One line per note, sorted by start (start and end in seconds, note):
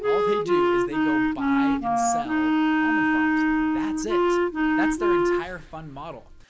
0.00 0.44 G#4
0.44 0.88 F4
0.88 1.33 D#4
1.36 1.80 C#4
1.80 2.25 A#3
2.25 4.05 D#4
4.06 4.51 F4
4.51 4.96 D#4
4.97 5.42 F4